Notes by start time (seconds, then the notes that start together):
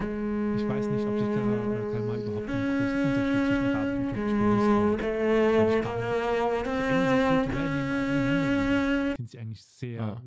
0.00 G#3
2.47 C#4
4.15 G#3
5.01 A3
5.83 A#3
6.65 C4
7.52 C#4